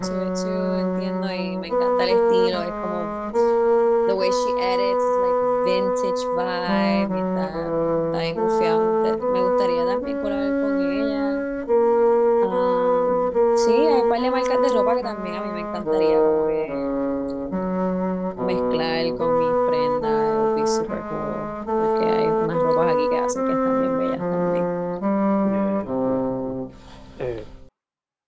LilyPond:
\new Staff \with { instrumentName = "bassoon" } { \time 4/4 \tempo 4 = 72 fis2 b8 ais8 gis4 | ais4 b2. | g8 fis8 e4 a4 b4 | cis'2 ais4 b4 |
ais4 b4 gis4 dis4 | cis4 fis4 b,4 b4 | a4 gis4 a4 b4 | c'4 f4 g4 c4 | }